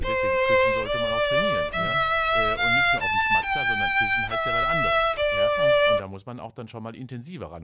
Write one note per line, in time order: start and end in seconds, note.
0.03 0.85 C5
0.85 1.70 D5
1.72 2.56 E5
2.56 2.99 F5
3.00 3.42 A5
3.42 4.28 G5
4.29 5.15 E5
5.17 6.00 D5